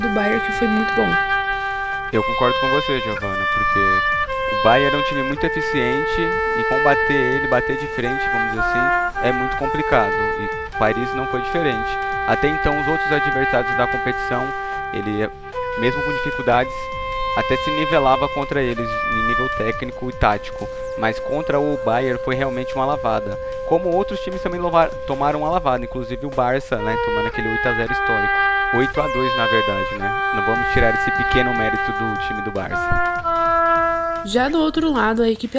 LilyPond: \new Staff \with { instrumentName = "oboe" } { \time 4/4 \tempo 4 = 56 g'2 c''4 d''4 | c''4 a'2~ a'8 g'8 | f'8 g'8 a'4 g'2~ | g'2~ g'8 b'4 c''8~ |
c''4. d''4 c''4.~ | c''1~ | c''4 ais'8 gis'8 g'4 c''4 | g'2~ g'8 f'8 e'4 | }